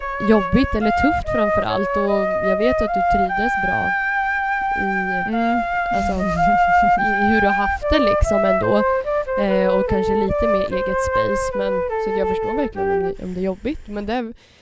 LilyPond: \new Staff \with { instrumentName = "flute" } { \time 4/4 \tempo 4 = 146 cis''2 f''4 dis''4 | cis''4 dis''2 f''4 | g''1~ | g''4 f''2 dis''8 f''8~ |
f''4 g''2 d''4 | e''4 c''4 d''8 c''8 b'4 | a'4 d''4 c''2 | b'4 a'2 g'4 | }